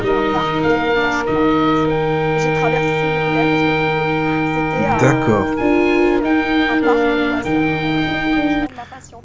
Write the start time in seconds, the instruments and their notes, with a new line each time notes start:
0.00 tuba G3, viola D#4, saxophone A#4, oboe D#5
0.31 tuba D#3
0.62 tuba A#3, oboe F5
0.95 viola D4
1.26 tuba D#3, viola D#4, oboe D#5
1.89 oboe G5
4.95 tuba D#4
5.56 tuba D4, viola F4, oboe G#5
6.21 tuba D#4, viola D#4, oboe G5
6.81 tuba A#3, viola D4, oboe F5
7.44 tuba D#3, viola D#4, oboe G5
8.07 tuba D#4
8.36 tuba D4